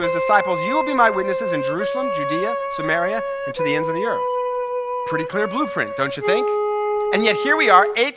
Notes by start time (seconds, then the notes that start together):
0.01 C5
1.77 C#5
3.56 B4
5.29 C#5
6.18 G#4